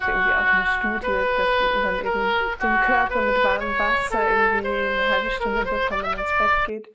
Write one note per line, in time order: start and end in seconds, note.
0.00 1.01 F#4
1.02 2.04 B4
2.04 2.55 A#4
2.59 3.10 F#4
3.10 3.59 B4
3.59 4.10 C#5
4.10 4.61 A4
4.63 5.39 C5
5.39 5.65 A#4
5.65 5.90 C5
5.90 6.03 D5
6.03 6.15 E5
6.17 6.68 D5